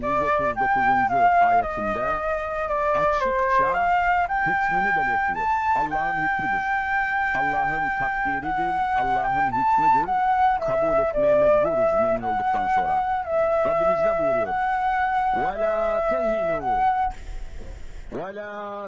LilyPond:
\new Staff \with { instrumentName = "flute" } { \time 4/4 \tempo 4 = 112 d''4 g''4 f''4 dis''4~ | dis''4 d''4 c''4 f''4 | g''2 a''4 g''4~ | g''2.~ g''8. fis''16~ |
fis''4~ fis''16 g''8 a''4 fis''4 e''16~ | e''8. d''4 e''4 fis''4~ fis''16~ | fis''8. e''2~ e''16 fis''4~ | fis''4 e''2 fis''4 | }